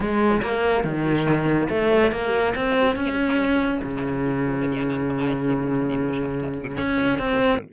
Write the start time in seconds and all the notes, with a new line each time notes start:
0.00 G#3
0.41 A#3
0.84 D#3
1.69 A3
2.11 A#3
2.55 C4
2.95 C#4
3.83 C#3
6.77 C#4
7.19 C4